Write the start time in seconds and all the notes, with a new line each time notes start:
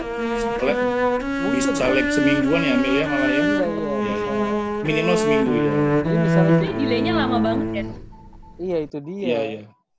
0.00 A#3
0.60 B3
1.20 C#4
1.86 D4
2.44 C#4
3.04 D4
3.63 G#3
4.88 A3
5.46 D3
6.04 E3
6.69 A2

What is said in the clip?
Hmm. Mungkin bisa lag semingguan ya Amil ya malah ya. iya iya Iya, bisa Minimal seminggu ya. ya. jadi misalnya Jadi delaynya lama banget ya. iya itu dia Iya, iya.